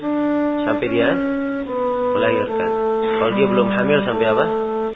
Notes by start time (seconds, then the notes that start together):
0.00 D4
0.84 C#4
1.66 B3
2.47 A3
3.28 G3
4.09 A3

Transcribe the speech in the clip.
sampai dia melahirkan. Kalau dia belum hamil sampai apa?